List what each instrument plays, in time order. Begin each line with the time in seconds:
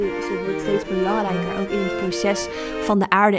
0.00 cello A#3, viola D4, violin F4 A#4
0.42 cello D#3, viola D#4, violin G4
0.62 violin A4 C5
0.84 cello A#3, viola F4, violin A#4 D5
1.24 cello F3, viola G4, violin D#5
1.47 cello G3
1.66 cello A3, viola F4, violin C5 F5
2.08 cello A#3, violin A#4 D5
2.52 cello C4, viola D#4, violin D#5
2.71 violin A4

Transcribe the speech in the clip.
ze wordt steeds belangrijker ook in het proces van de aarde.